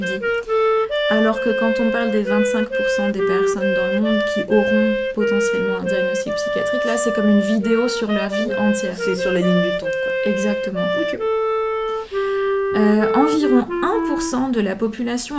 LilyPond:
\new Staff \with { instrumentName = "clarinet" } { \time 4/4 \tempo 4 = 134 c''8 ais'8 a'4 d''4 c''4~ | c''4 b'4 c''4 g'4 | c''4 d''4 c''4. ais'8~ | ais'4 c''4 d''2~ |
d''4 ais'4 dis''8 d''8 c''4 | ais'8 c''8 d''4 c''2 | d''4 a'2 g'4~ | g'4 a'4 g'8 f'8 e'4 | }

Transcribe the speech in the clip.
le dis. Alors que quand on parle des 25% des personnes dans le monde qui auront potentiellement un diagnostic psychiatrique, là c'est comme une vidéo sur leur vie entière. C'est sur la ligne du temps, quoi. Exactement. Ok. Euh, environ 1% de la population